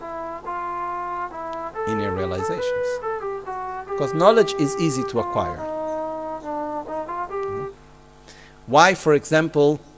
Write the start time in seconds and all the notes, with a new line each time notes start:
0.00 E4
0.45 F4
1.30 E4
1.74 A4
2.16 G4
2.38 A4
2.57 B4
3.01 A4
3.20 G4
3.46 F#4
3.86 G4
5.15 F4
5.57 D#4
6.42 D4
6.87 D#4
7.07 F4
7.29 G4